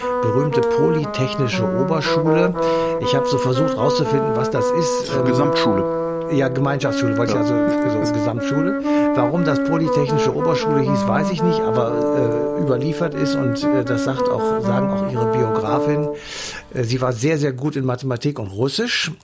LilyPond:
\new Staff \with { instrumentName = "bassoon" } { \time 4/4 \tempo 4 = 119 b4 ais4 gis4 fis4 | e8 dis8 e4 b4 c'8 b8 | a4 b4 e2~ | e4. cis'4 d'4.~ |
d'8 cis'4 d'4 cis'4 b8 | a8 b8 a8 g4 a4 d8~ | d2 cis'4 d'8 cis'8 | b8 a8 g4 a4 d4 | }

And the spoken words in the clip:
berühmte Polytechnische Oberschule. Ich habe so versucht rauszufinden, was das ist. Ähm, Gesamtschule. Ja, Gemeinschaftsschule, wollte ja. ich also so Gesamtschule. Warum das Polytechnische Oberschule hieß, weiß ich nicht, aber äh, überliefert ist und äh, das sagt auch sagen auch ihre Biografin. Äh, sie war sehr sehr gut in Mathematik und Russisch.